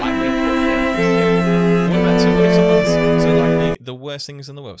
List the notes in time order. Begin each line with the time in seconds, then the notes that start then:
0.00 C4 E4 E5
0.96 F3 A4
1.44 G#4
1.91 B3 A4 D5
2.38 A3
2.83 E3 B3 G#4